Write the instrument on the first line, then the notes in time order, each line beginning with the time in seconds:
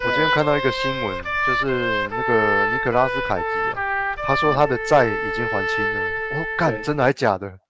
oboe
0.00 B4
0.39 C5
1.24 D5
1.67 C5
2.10 A4
2.91 B4
3.35 A4
3.75 G4
4.17 D5
4.58 A4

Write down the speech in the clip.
我今天看到一个新闻，就是那个尼可拉斯凯奇哦，他说他的债已经还清了。我干，真的还假的？